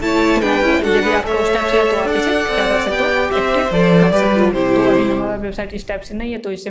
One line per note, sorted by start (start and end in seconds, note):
0.00 0.41 A3
0.00 0.42 E4
0.00 0.40 C#5
0.00 0.41 A5
0.40 0.60 B3
0.40 0.63 D4
0.40 0.81 B4
0.40 0.82 G5
0.60 0.81 C#4
0.60 0.83 E4
0.82 1.23 D4
0.82 1.04 F#4
0.82 1.01 A4
0.82 1.24 F#5
1.01 1.22 G#4
1.01 1.22 B4
1.22 2.04 A3
1.22 2.87 A4
1.22 2.07 C#5
1.22 2.08 E5
2.04 2.45 D4
2.04 3.30 D5
2.10 2.90 F#5
2.48 2.89 C4
2.87 3.30 B3
2.87 3.69 G4
2.87 3.30 G5
3.30 3.71 C4
3.30 4.11 C5
3.30 3.71 E5
3.71 4.11 F3
3.71 4.11 A4
3.71 4.52 D5
4.11 4.52 G3
4.11 4.32 G4
4.11 4.52 B4
4.35 4.55 F4
4.52 5.35 C3
4.52 5.37 E4
4.52 5.35 G4
4.52 5.35 C5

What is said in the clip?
तो यदि आपका उस टाइप से है तो आप इसे क्या कर सकते हो? एक्टिव कर सकते हो। तो अभी हमारा वेबसाइट इस टाइप से नहीं है तो इसे